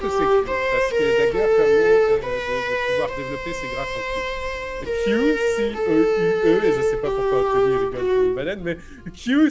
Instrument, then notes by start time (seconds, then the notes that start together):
viola
0.00 G4
0.47 C5
0.91 A#4
1.32 A4
2.22 B4
3.08 C5
4.85 A#4
5.74 A4
7.05 G4
7.96 F#4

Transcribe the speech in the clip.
que c'est Q? Parce que Dagger permet euh, de, pouvoir développer ses graphes en Q. Q, C-E-U-E, et je ne sais pas pourquoi Anthony rigole comme une baleine, mais Q,